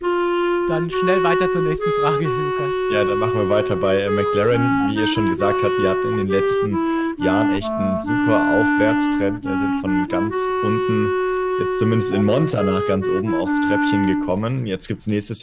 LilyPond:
\new Staff \with { instrumentName = "clarinet" } { \time 4/4 \tempo 4 = 134 f'2 fis'2 | gis'4 fis'2.~ | fis'4 gis'4 cis'4 dis'8 e'8 | fis'2 g'4 e'4 |
d'4 a4 d'2~ | d'4 cis'4 d'8 e'8 fis'4~ | fis'1 | gis'4 fis'8 e'8 d'2 | }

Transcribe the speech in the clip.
Dann schnell weiter zur nächsten Frage, Lukas. Ja, dann machen wir weiter bei äh, McLaren. Wie ihr schon gesagt habt, die hatten in den letzten Jahren echt einen super Aufwärtstrend. Die sind von ganz unten jetzt zumindest in Monza nach ganz oben aufs Treppchen gekommen. Jetzt gibt's nächstes